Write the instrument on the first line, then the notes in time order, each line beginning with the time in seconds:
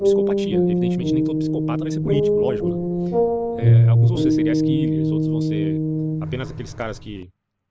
tuba
0.00 G3
0.51 F3
1.01 D#3
2.07 G#3
2.61 F3
3.11 A#3
3.62 A#2
4.14 D#3